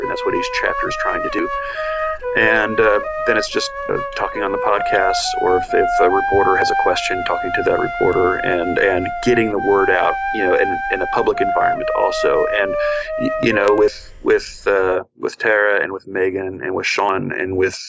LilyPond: \new Staff \with { instrumentName = "flute" } { \time 4/4 \tempo 4 = 138 b'4. cis''8 dis''4 cis''4 | dis''4 b'4 cis''4 dis''4 | cis''2 b'4 f''4 | fis''4 f''4 g''2 |
f''1~ | f''2 g''2~ | g''2 f''4 dis''4~ | dis''4 d''4 dis''4 c''4 | }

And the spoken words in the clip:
And that's what each chapter is trying to do. And uh, then it's just uh, talking on the podcast, or if, if a reporter has a question, talking to that reporter, and and getting the word out, you know, in, in a public environment also. And you know, with with uh, with Tara and with Megan and with Shawn and with